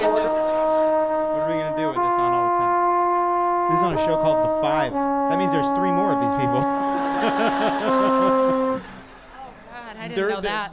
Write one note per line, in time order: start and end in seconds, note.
0.00 1.94 D#4
1.94 3.91 F4
3.93 4.89 D#4
4.89 7.82 C#4
7.82 8.81 C4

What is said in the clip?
order- What are we going to do with this on all the time? I don't know. This is on a show called The Five. That means there's three more of these people. Oh God, I didn't There- know there- that.